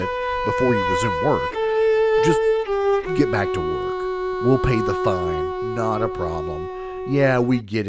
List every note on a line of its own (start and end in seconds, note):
0.00 1.52 B4
1.54 2.66 A4
2.66 3.04 G4
3.04 7.60 F#4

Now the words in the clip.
it before you resume work. Just get back to work. We'll pay the fine. Not a problem. Yeah, we get